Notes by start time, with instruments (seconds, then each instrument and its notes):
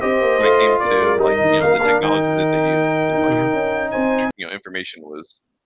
0.00 tuba C4, trombone G4, horn C5, trumpet D#5
0.21 tuba A#3
0.40 tuba A3, trombone F4
0.79 tuba A#3, horn A#4, trumpet D5
1.00 tuba G#3
1.17 tuba G3, trombone D#4
1.25 trumpet D#5
1.41 tuba D#3
1.60 tuba A#3, trumpet F5
1.82 trombone D4
1.99 tuba D#3, trombone D#4, trumpet G5
3.14 tuba D#4
3.53 tuba C#4
3.91 tuba C4, horn C5, trumpet G#5